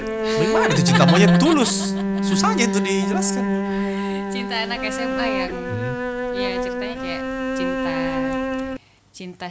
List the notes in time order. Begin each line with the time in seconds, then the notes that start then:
0.00 A3
0.73 F3
1.46 G3
4.75 C4
5.50 B3
6.96 C4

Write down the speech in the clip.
Bagaimana itu cinta monyet tulus? Susahnya itu dijelaskan. Cinta anak SMA yang Hmm. Iya ceritanya kayak cinta cinta